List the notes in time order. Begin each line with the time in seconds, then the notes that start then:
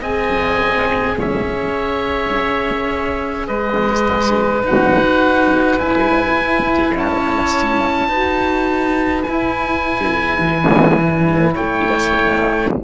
0.00 C4 G#4 D#5 G#5
1.18 C#4 C#5 E5
3.46 G#3 B4 D#5
4.62 D#4 F#4 F#5
5.76 E4 G#5
6.94 C#4 C#5 A5
8.08 D#4 F#4 B4
9.22 E4 G#5
10.39 E3
11.53 A3 C#5 G5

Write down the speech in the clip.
que me ha dado la vida. Cuando estás en, en la carrera de llegar a la cima, el miedo te tira hacia la,